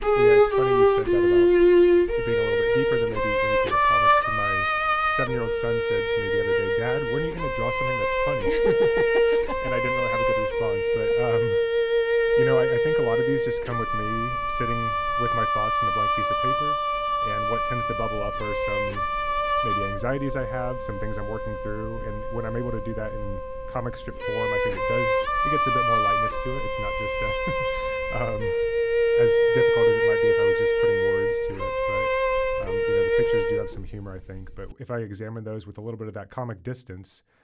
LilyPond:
\new Staff \with { instrumentName = "viola" } { \time 4/4 \tempo 4 = 57 gis'8 g'8 f'4 ais'4 c''8 d''8 | dis''4 ais'2 c''4 | ais'4 c''4 ais'2~ | ais'4 d''2.~ |
d''4. c''8 d''4 c''4~ | c''2. b'8 c''8 | d''4 c''2 ais'4~ | ais'2 c''4 ais'4 | }